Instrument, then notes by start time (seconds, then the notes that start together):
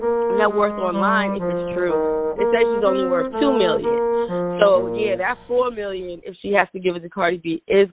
bassoon
0.00 A#3
0.47 G#3
0.92 G3
1.38 F3
1.87 D#3
2.36 A#3
2.83 C4
3.31 A3
3.82 A#3
4.27 F3
4.72 A#2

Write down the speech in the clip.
net worth online, if it's true, they say she's only worth two million. So yeah, that four million, if she has to give it to Cardi B, is